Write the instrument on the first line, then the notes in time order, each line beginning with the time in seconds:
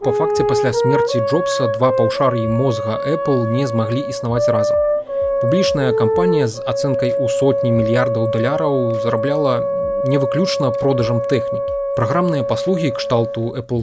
horn
0.01 G#4
0.72 A#4
1.07 C#5
1.80 C5
2.13 C#5
4.33 D5
5.06 C#5
5.78 A4
6.54 C#5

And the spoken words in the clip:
па факце пасля смерці Джобса два паўшар'і мозга Apple не змаглі існаваць разам. Публічная кампанія з ацэнкай у сотні мільярдаў даляраў зарабляла не выключна продажам тэхнікі. Праграмныя паслугі кшталту Apple